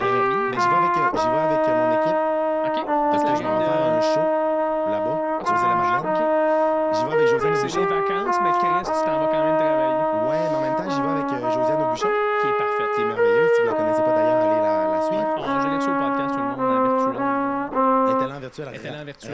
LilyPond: \new Staff \with { instrumentName = "trombone" } { \time 4/4 \tempo 4 = 105 g'4 f'4 dis'2~ | dis'4 d'4 dis'2~ | dis'4. f'4 dis'4.~ | dis'8 ais'8 gis'8 g'4 f'4 dis'8~ |
dis'2. cis'4 | dis'4 gis'2 ais'4 | dis'2. cis'4~ | cis'4 c'4 cis'4 c'4 | }